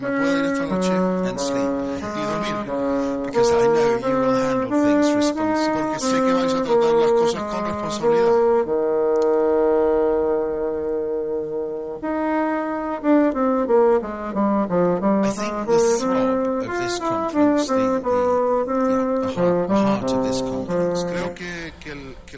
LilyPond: \new Staff \with { instrumentName = "bassoon" } { \time 4/4 \tempo 4 = 90 cis'4 fis4 cis4 gis4 | cis4 ais4 c'4 d'4 | dis'4 c'4 ais4 gis4 | ais4 dis2.~ |
dis2 dis'4. d'8 | c'8 ais8 gis8 g8 f8 g8 gis8 ais8 | c'4 f'8 e'8 d'8 c'8 b4 | c'4 f8 g8 c4 f4 | }